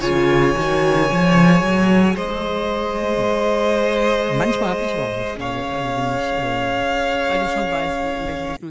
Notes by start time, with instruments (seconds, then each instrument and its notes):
0.00 cello C#3, viola F4, violin C#5 G#5
0.56 cello D#3, viola F#4
1.06 cello F3, viola G#4
1.61 cello F#3
2.15 cello G#3, violin C5 D#5
5.35 cello C#4, violin C#5 F5